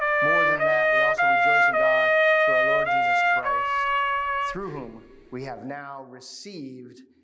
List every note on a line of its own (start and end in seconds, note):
0.00 0.57 D5
0.58 1.15 D#5
1.17 1.72 F5
1.72 2.85 D#5
2.85 3.42 F5
3.43 4.58 C#5